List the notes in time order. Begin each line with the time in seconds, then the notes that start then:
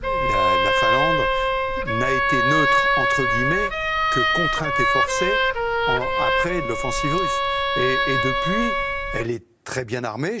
0.03 C5
1.86 C#5
3.70 D#5
4.63 C#5
5.07 C5
5.54 A#4
6.00 C5
6.47 C#5